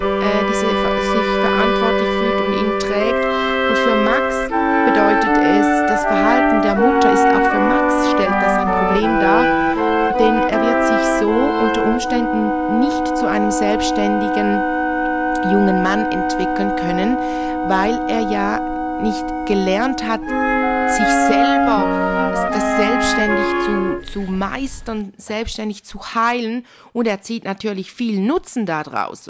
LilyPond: <<
  \new Staff \with { instrumentName = "flute" } { \time 4/4 \tempo 4 = 80 d''1 | e''2 g''4 fis''4 | e''4 fis''4 d''2 | g''4 fis''4 e''4 fis''4~ |
fis''1~ | fis''1~ | fis''2. gis''8 fis''8 | f''4 dis''2 cis''4 | }
  \new Staff \with { instrumentName = "oboe" } { \time 4/4 b'1 | c''2 a'2 | g'4 fis'2 g'8 a'8 | b'4 c''8 b'8 g'4 c''4 |
b'1~ | b'1~ | b'2. gis'4~ | gis'4 ais'4 gis'2 | }
  \new Staff \with { instrumentName = "clarinet" } { \time 4/4 g'1~ | g'2 e'4 d'4~ | d'4 cis'4 d'4 b4 | e'4. dis'8 e'2 |
dis'1~ | dis'1~ | dis'1 | cis'4. c'16 ais16 c'4 f'4 | }
  \new Staff \with { instrumentName = "bassoon" } { \time 4/4 g1 | c'2 cis'4 d'4~ | d'4 ais4 b4 g8 fis8 | e4 a8 b8 c'4 a4 |
b1~ | b1~ | b2. c'4 | cis'4 fis4 gis4 cis4 | }
>>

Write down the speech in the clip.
äh, diese, sich verantwortlich fühlt und ihn trägt. Und für Max bedeutet es, das Verhalten der Mutter ist auch für Max, stellt das ein Problem dar, denn er wird sich so unter Umständen nicht zu einem selbstständigen jungen Mann entwickeln können, weil er ja nicht gelernt hat, sich selber das selbstständig zu, zu meistern, selbstständig zu heilen und er zieht natürlich viel Nutzen daraus,